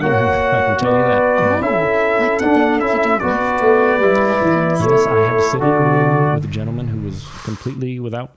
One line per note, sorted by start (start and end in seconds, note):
0.00 0.80 A#3
0.00 1.62 F#4
0.00 0.80 C#5
0.00 0.80 F#5
0.80 1.60 B3
0.80 1.60 B4
0.80 1.62 D5
1.60 2.40 C#4
1.60 2.42 E4
1.60 3.22 A4
1.60 2.39 E5
2.39 2.80 D4
2.39 2.79 F#5
2.79 3.20 C#4
2.79 3.20 E4
2.79 3.19 E5
3.19 3.61 B3
3.19 4.01 F#4
3.19 4.82 B4
3.19 4.79 D5
3.61 3.99 A3
3.99 4.39 G3
3.99 5.59 E4
4.41 4.81 E3
4.79 5.59 A3
4.79 6.43 A4
4.79 5.59 C#5
5.59 6.39 D3
5.59 6.39 F#4
5.59 6.41 D5